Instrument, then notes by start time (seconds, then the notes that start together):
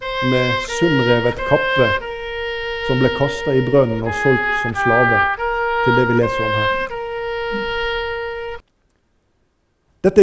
oboe
0.01 C5
0.67 A#4
1.37 C5
2.00 A#4
4.04 G#4
4.74 G4
5.37 A#4
6.21 C5
6.89 A#4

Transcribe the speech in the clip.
med sunnrevet kappe som ble kasta i brønnen og solgt som slave, til det vi leser om her. Dette